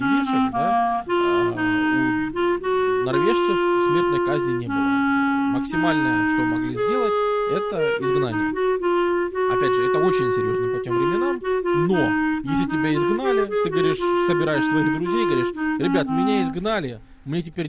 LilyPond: \new Staff \with { instrumentName = "clarinet" } { \time 4/4 \tempo 4 = 116 cis'8 c'8 ais4 f'4 dis'4~ | dis'8 f'8 fis'4 f'2~ | f'4 cis'2 dis'4~ | dis'4 gis'2 ais'8 fis'8 |
dis'8 fis'8 f'4 fis'2~ | fis'4 f'4 fis'8 f'8 dis'4 | cis'8 dis'8 f'8 g'8 gis'8 fis'8 f'4 | dis'4 f'4 dis'8 cis'8 c'4 | }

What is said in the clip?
и вешали, да, а у норвежцев смертной казни не было. Максимальное, что могли сделать, это изгнание. Опять же, это очень серьезно по тем временам, но если тебя изгнали, ты говоришь, собираешь своих друзей, говоришь, ребят, меня изгнали, мне теперь